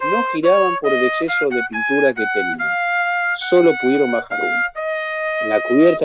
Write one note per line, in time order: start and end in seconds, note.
0.00 0.42 C5
0.43 0.83 C#5
0.83 1.26 D#5
1.27 1.49 F5
1.50 1.71 F#5
1.72 2.15 G#5
2.15 2.58 F#5
2.58 3.40 F5
3.40 4.26 F#5
4.30 4.72 F5
4.75 6.03 D#5